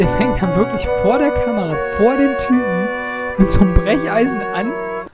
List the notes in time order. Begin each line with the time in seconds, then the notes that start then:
0.00 B2 D4 B4 F#5
0.39 C#4 C#5
0.83 B3 D5
1.70 A#3 F#4 C#5
2.51 B3 B4 D5
3.36 E3 G4 C#5
4.22 F#3 F#4 A#4
4.63 E4